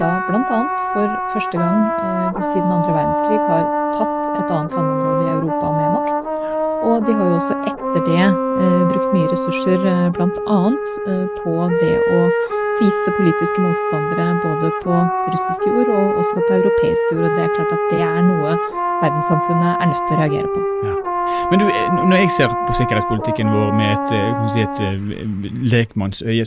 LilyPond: \new Staff \with { instrumentName = "trombone" } { \time 4/4 \tempo 4 = 77 fis'2 e'4 d'4~ | d'2 c'4 d'4 | dis'4 cis'4 c'2~ | c'4 gis'2 ais'4 |
gis'2. fis'4 | gis'4 ais'4 gis'2 | f'2 g'4 f'4~ | f'4.~ f'16 dis'16 cis'2 | }